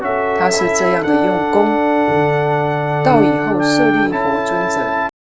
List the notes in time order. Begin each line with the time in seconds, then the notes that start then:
0.00 C#4 F#4 A4 E5
0.55 E4
1.02 D4 F#5
2.08 D3
3.10 D4
3.58 G5
4.11 C#4 E4 A5